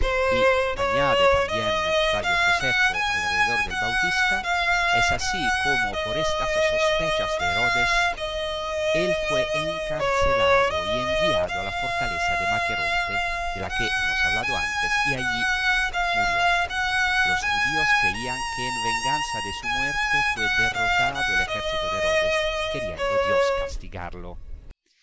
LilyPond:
\new Staff \with { instrumentName = "violin" } { \time 4/4 \tempo 4 = 81 c''4 cis''4 dis''4 f''8 fis''8 | gis''4 fis''4 f''4 fis''4 | dis''2 f''4 dis''4~ | dis''4. cis''4 dis''4 f''8~ |
f''2~ f''8 fis''4 gis''8~ | gis''8 fis''4 f''4 fis''4 gis''8~ | gis''8 ais''2 gis''4 fis''8 | f''8 fis''8 dis''2 cis''4 | }